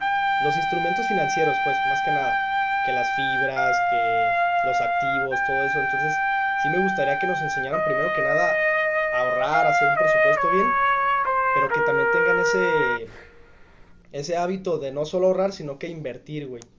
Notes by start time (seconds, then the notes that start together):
0.00 G5
3.55 F5
5.30 G5
7.72 D#5
9.52 F5
9.96 D#5
10.36 C#5
11.25 C5
11.70 A#4